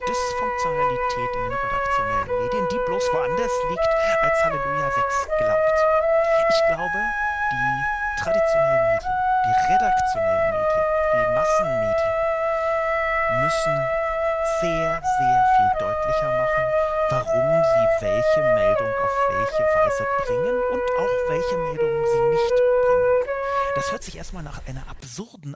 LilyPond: \new Staff \with { instrumentName = "flute" } { \time 4/4 \tempo 4 = 80 b'2 cis''4 b'4~ | b'4 e''4 cis''4 dis''4 | e''4 gis''2 e''4 | fis''4. e''8 dis''4. e''8~ |
e''1 | fis''4 dis''2 e''4 | dis''4 cis''4 dis''8 cis''8 b'4~ | b'4 ais'4 b'4 cis''4 | }